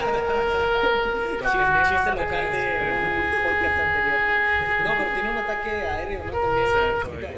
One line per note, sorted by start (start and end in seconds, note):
0.00 1.43 A#4
1.43 2.15 F#4
2.17 6.32 G#4
6.32 7.04 A#4